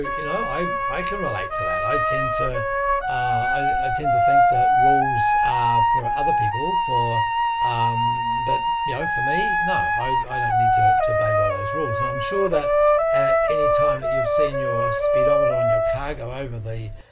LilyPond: \new Staff \with { instrumentName = "flute" } { \time 4/4 \tempo 4 = 120 cis''2. dis''4~ | dis''4 cis''4 fis''2 | f''4 fis''4 gis''4 ais''4 | gis''4 ais''2.~ |
ais''2 gis''2 | ais''8 gis''8 fis''4 dis''4 cis''4~ | cis''4 d''4 e''4 d''4 | e''8 d''8 cis''4 d''4 e''4 | }